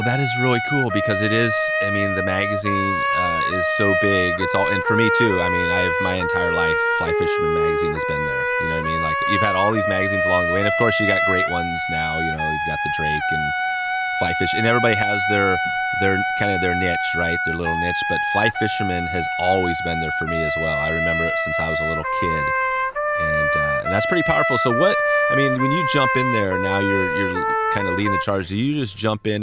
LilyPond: \new Staff \with { instrumentName = "trumpet" } { \time 4/4 \tempo 4 = 68 fis''4 dis''2 cis''4 | dis''4 b'8 ais'8 b'4 ais'4 | gis'4 b'4 cis''4 dis''4 | e''4 fis''4 gis''4 fis''4~ |
fis''1 | gis''4 fis''2 e''4~ | e''4 c''4 d''4 e''4 | d''4 c''4 b'4 a'8 b'16 c''16 | }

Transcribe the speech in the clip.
that is really cool because it is. I mean, the magazine uh, is so big. It's all, and for me too. I mean, I have my entire life. Fly Fisherman magazine has been there. You know what I mean? Like you've had all these magazines along the way, and of course, you got great ones now. You know, you've got the Drake and Fly Fish, and everybody has their their kind of their niche, right? Their little niche. But Fly Fisherman has always been there for me as well. I remember it since I was a little kid and uh, and that's pretty powerful. So what I mean, when you jump in there now, you're you're kind of leading the charge. Do you just jump in